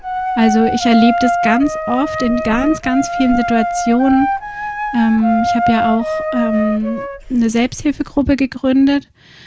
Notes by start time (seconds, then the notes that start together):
0.00 F#5
0.80 F5
1.59 D#5
2.82 F5
3.98 G5
4.40 G#5
5.20 F5
5.99 D#5
6.82 C#5